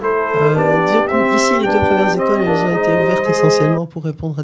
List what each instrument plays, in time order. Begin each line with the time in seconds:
0.00 tuba A3, trombone E4, horn A4, trumpet C5
0.53 tuba B3, trombone D4, horn G4, trumpet D5
1.07 tuba C4, trombone C4, trumpet E5
1.62 tuba B3, trombone D4, trumpet G5
2.16 tuba C4, trombone C4, trumpet D#5
2.44 tuba A#3, trombone D4
2.69 tuba G#3, trombone D#4, horn C5
2.97 tuba G3
3.24 tuba G#3, trombone G#4